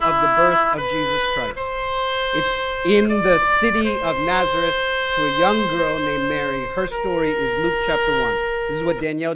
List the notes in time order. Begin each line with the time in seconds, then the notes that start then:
0.00 E4
0.77 B4
1.56 C5
3.08 D5
3.84 C5
6.90 A#4